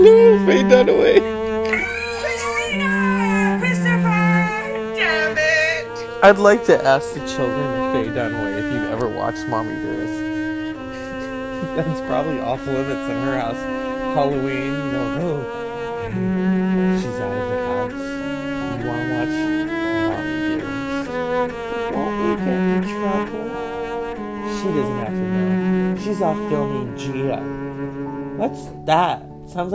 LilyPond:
\new Staff \with { instrumentName = "cello" } { \time 4/4 \tempo 4 = 67 g4 a4 ais4 g4 | f4 a4 ais2 | c'4 d'4 dis'2 | c'2 cis'4 c'4 |
cis'4 ais4 fis4 b4 | cis'4 dis'4 e'8 dis'8 cis'8 b8 | ais8 gis8 fis8 gis8 ais4 gis4 | fis4 gis4 cis2 | }